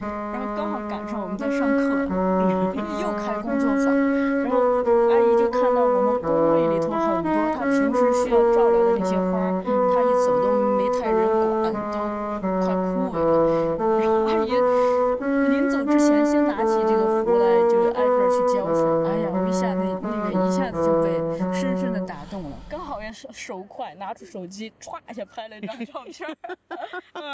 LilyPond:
\new Staff \with { instrumentName = "bassoon" } { \time 4/4 \tempo 4 = 87 gis2 cis'4 fis4 | gis4 cis'4. b8 ais4 | b4 e4 e'8 dis'8 cis'8 b8 | ais4 fis4 b2 |
a4 gis4 fis4 e4 | a4 b4 cis'4 d'4 | a4 ais4 b4 e4 | fis4 gis8 fis8 e4 fis4 | }